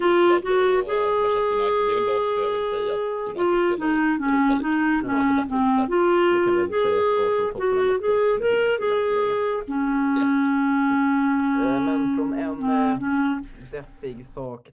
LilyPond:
\new Staff \with { instrumentName = "clarinet" } { \time 4/4 \tempo 4 = 143 f'4 fis'4 gis'2~ | gis'1 | f'4 dis'4 cis'4 dis'4 | cis'4 c'4 f'2 |
gis'2 fis'4 gis'4 | ais'4 gis'2 cis'4~ | cis'1~ | cis'2 c'4 cis'4 | }